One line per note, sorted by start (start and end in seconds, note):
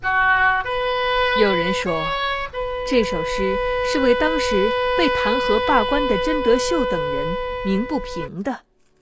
0.02 0.64 F#4
0.64 1.85 B4
1.85 2.48 C#5
2.53 8.28 B4